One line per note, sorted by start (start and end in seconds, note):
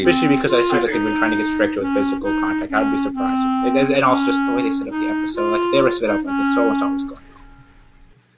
0.00 0.44 C4
0.46 0.88 F4
0.88 1.77 D#4
1.78 2.20 C#4
2.20 2.65 D#4
2.68 3.12 C#4
3.12 4.00 C4
4.00 4.87 C#4
4.87 5.32 D#4
5.34 6.00 F4
6.02 6.23 D#4
6.23 7.12 C#4